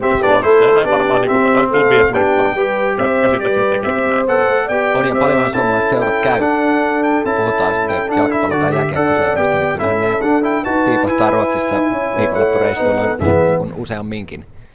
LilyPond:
<<
  \new Staff \with { instrumentName = "trumpet" } { \time 4/4 \tempo 4 = 141 e''8 d''8 c''4 d''4 e''4 | f''4 g''2 e''4 | d''4 e''4 fis''4 g''4 | e''4 a''4 g''4 fis''4~ |
fis''8 g''8 a''4. g''8 fis''8 e''8 | d''8 e''8 fis''4 g''4 e''4 | fis''8 g''8 a''4 gis''2~ | gis''4 fis''2 e''4 | }
  \new Staff \with { instrumentName = "horn" } { \time 4/4 g'4 a'4 g'2 | a'4 g'4 b'4 c''4 | b'4 c''2 d''4 | c''4 a'2.~ |
a'1~ | a'4 d''2 a'4~ | a'4 b'2. | cis''2 b'8 a'8 gis'4 | }
  \new Staff \with { instrumentName = "trombone" } { \time 4/4 c'8 d'8 e'4 d'4 c'4~ | c'4 d'4 g'2~ | g'2 a'4 g'4~ | g'4 e'2 d'4~ |
d'4 e'2 d'8 e'8 | fis'8 g'8 a'4 g'4 e'4 | d'8 e'8 fis'4 e'2~ | e'2 dis'4 b4 | }
  \new Staff \with { instrumentName = "tuba" } { \time 4/4 c'8 b8 a4 b4 c'4 | a4 b4 g4 c'4 | g4 c'4 b8 a8 b4 | c'4 cis'2 d'4~ |
d'4 cis'2 d'4 | d4 d'8 cis'8 b4 cis'4 | d'4 dis'4 e'4. dis'8 | cis'8 b8 a4 b4 e4 | }
>>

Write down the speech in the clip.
niitä Suomessa. Ja näin varmaan, niin kuin, klubi esimerkiksi varmasti käsittääkseni tekeekin näin. Että, on ja paljonhan suomalaiset seurat käy. Puhutaan mm. sitten jalkapallo- tai jääkiekkoseuroista, niin kyllähän ne piipahtaa Ruotsissa viikonloppureissuilla niin kuin useamminkin.